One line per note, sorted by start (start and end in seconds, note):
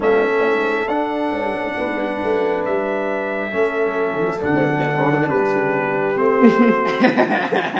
0.00 0.87 A3
0.00 0.87 C#4
0.00 1.75 A4
0.00 0.87 E5
0.87 1.31 D4
0.87 3.51 D4
0.87 2.64 F#5
1.31 1.76 C#4
1.77 2.22 B3
1.77 3.54 B4
2.23 2.67 A3
2.65 3.53 G3
2.65 4.41 E5
3.51 4.41 A3
3.51 4.39 C#4
3.51 5.30 A4
4.40 5.28 D3
4.40 6.16 D4
4.40 5.29 F#5
5.28 6.16 G3
5.28 6.62 G4
5.28 6.17 B4
6.16 7.02 A3
6.16 7.02 C4
6.16 7.02 C5
6.62 7.02 F#4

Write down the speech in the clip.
Marta, güey. Eh, otro güey vive, este... Andas con el terror de la CDMX, güey.